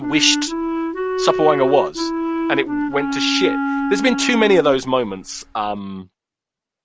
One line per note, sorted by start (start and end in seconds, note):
0.00 0.47 D4
0.47 0.93 E4
0.93 1.88 F#4
1.95 2.66 E4
2.66 2.89 D4
2.89 4.79 C#4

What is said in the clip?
wished Sopoaga was, and it went to shit. There's been too many of those moments. Um,